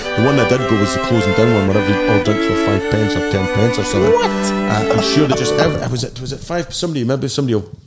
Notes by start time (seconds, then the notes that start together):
0.00 B3 G4 D5 G5
0.57 C4 C5 E5
1.12 A3 A4 F5
1.70 B3 D4 B4 G5
2.24 C#4 E4 A4 E5
2.80 D4 F#5
3.34 B3 B4
3.92 A3
4.19 G3 E5
4.75 A3 C#4 A4
5.02 G4
5.30 D3 A3 F#4 D5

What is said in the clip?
The one I did go was the closing down one where every all drinks were five pence or ten pence or something. What? Uh, I'm sure they just. ev- Was it was it five? Somebody maybe somebody will